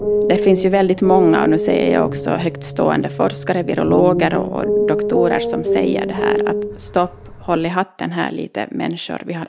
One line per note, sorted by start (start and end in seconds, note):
0.00 0.50 G#3
0.50 1.01 F#3
1.03 2.05 G#3
2.05 3.84 C#3
3.86 4.10 D#3
4.10 4.33 F3
4.33 4.59 F#3
4.61 5.12 G#3
5.12 5.64 A#3
5.64 6.15 G3
6.15 6.67 G#3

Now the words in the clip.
Det finns ju väldigt många, och nu säger jag också högtstående forskare, virologer och, och doktorer som säger det här att stopp, håll i hatten här lite människor, vi har